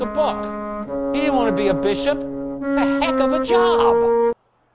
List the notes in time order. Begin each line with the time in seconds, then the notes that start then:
0.00 G#3
0.85 C#3
2.60 C#4
3.03 C4
3.47 A#3